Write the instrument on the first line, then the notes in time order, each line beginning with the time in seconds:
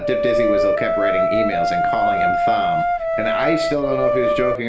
flute
0.00 D5
0.76 E5
1.50 F5
2.98 E5
3.80 D5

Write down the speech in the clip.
Dip Dizzy Whistle kept writing emails and calling him Thom, and I still don't know if he was joking